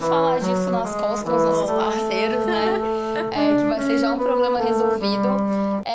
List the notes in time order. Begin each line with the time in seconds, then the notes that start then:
0.00 E3
0.41 F#3
0.83 G#3
1.24 E3
1.66 A3
3.34 D4
3.75 C#4
4.16 B3
4.57 A3
4.99 G3